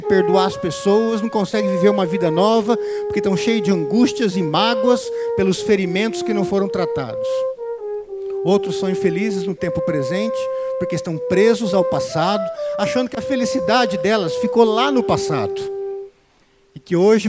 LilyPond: \new Staff \with { instrumentName = "horn" } { \time 4/4 \tempo 4 = 119 gis'4 cis''2 c''4 | ais'4 gis'2.~ | gis'8 ais'8 c''4 ais'4 gis'8 fis'8 | f'4 ais'4 c''4 ais'8 gis'8 |
g'2. c''4~ | c''2 b'4 c''4 | e''4 d''4 c''2 | b'4 g'2. | }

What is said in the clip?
perdoar as pessoas, não conseguem viver uma vida nova, porque estão cheios de angústias e mágoas pelos ferimentos que não foram tratados. Outros são infelizes no tempo presente, porque estão presos ao passado, achando que a felicidade delas ficou lá no passado. E que hoje